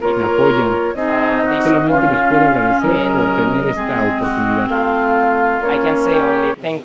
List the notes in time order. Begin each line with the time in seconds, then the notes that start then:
0.00 A#3 F4 A#4 C#5
0.94 C4 D#4 G#4 D#5
1.44 F#4
1.86 C#4 F4 F5
2.79 F#3 A#4 D#5
3.75 G#3 C4 G#4
4.22 F#4
4.68 A3 F4 F5
5.60 A#3 C#4 C#5
6.11 G4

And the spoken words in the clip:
people. me apoyan. Uh, Solamente les puedo agradecer por tener esta oportunidad. I can say only thank